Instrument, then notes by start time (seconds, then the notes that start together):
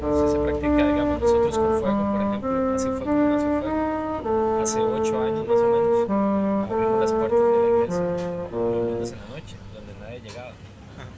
bassoon
0.00 D3
0.60 D4
1.20 A#3
1.49 A3
1.84 G3
2.40 C4
3.04 D4
3.63 D#4
4.23 A3
5.46 A#3
6.07 G3
6.68 A3
7.28 A#3
7.87 F3
8.50 A#2